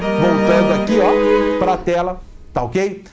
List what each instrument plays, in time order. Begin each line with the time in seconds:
0.00 cello G3, viola A#3, violin A#4 D#5
0.87 cello G#3, viola D#4, violin G#4 B4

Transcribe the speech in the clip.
voltando aqui, ó, para a tela, Tá ok?